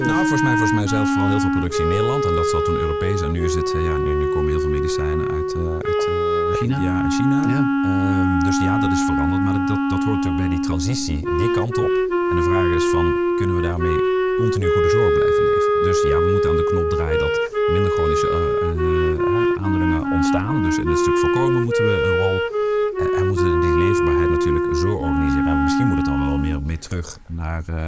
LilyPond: \new Staff \with { instrumentName = "clarinet" } { \time 4/4 \tempo 4 = 72 dis'4 cis'4 gis'2 | fis'2. gis'4 | cis'1~ | cis'4. f'8 fis'8 f'4.~ |
f'8 fis'4 gis'2~ gis'8~ | gis'8 ais'8 gis'4. fis'8 f'8 dis'8 | cis'8 dis'8 f'4 ais'4 gis'8 fis'8 | f'2 cis'2 | }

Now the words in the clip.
Of... Nou, volgens mij, volgens mij zelfs vooral heel veel productie in Nederland. En dat zat toen Europees. En nu is het, ja, nu, nu komen heel veel medicijnen uit, eh, uit eh, China? India en China. Ja. Ehm, dus ja, dat is veranderd. Maar dat, dat, dat hoort natuurlijk bij die transitie die kant op. En de vraag is van, kunnen we daarmee continu goede zorg blijven leveren? Dus ja, we moeten aan de knop draaien dat minder chronische eh, aandoeningen ontstaan. Dus in het stuk voorkomen moeten we een rol en moeten die leefbaarheid natuurlijk zo organiseren. En misschien moet het dan wel meer mee terug naar,